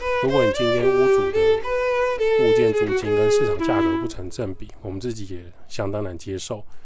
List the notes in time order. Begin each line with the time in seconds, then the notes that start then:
0.00 B4
0.29 C5
0.54 D5
0.80 G4
1.33 A4
1.63 B4
2.18 A4
2.73 G#4
2.88 F#4
3.05 G#4
3.58 E4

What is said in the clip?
如果你今天屋主的物件租金跟市场价格不成正比，我们自己也相当难接受。